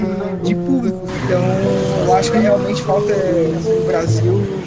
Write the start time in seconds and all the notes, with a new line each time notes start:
0.00 F#3
0.43 F3
0.82 F#3
1.21 B2
1.62 B3
2.04 A#3
2.44 B3
2.85 G#3
3.25 E3
3.63 A3
4.05 A2